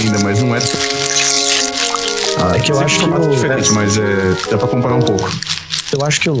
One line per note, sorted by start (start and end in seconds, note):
0.00 2.22 C#4
0.00 0.91 C#4
0.00 1.76 G#4
0.00 2.25 F5
0.93 1.35 C#3
1.35 1.57 C#4
1.58 1.79 C4
1.78 2.01 A#3
1.78 2.65 A#4
2.01 2.22 G#3
2.22 2.66 G3
2.22 3.52 D#4
2.22 2.68 D#5
2.65 3.11 D#3
2.65 2.87 G#4
2.65 3.11 C#5
2.91 3.09 G4
3.09 3.33 G#3
3.09 3.98 G#4
3.09 3.52 B4
3.33 3.52 F#3
3.52 3.97 F3
3.52 4.40 C#4
3.52 3.96 C#5
3.98 4.42 F#3
3.98 4.44 F#4
3.98 4.45 A#4
4.43 4.85 G#3
4.43 4.86 B3
4.43 5.32 D#4
4.43 4.89 G#4
4.85 5.30 D#3
4.85 5.31 A#3
4.85 5.33 F#4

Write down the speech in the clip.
ainda, mas não é. Ah, é que eu acho que. O... diferente, mas é, dá pra comparar um pouco. Eu acho que o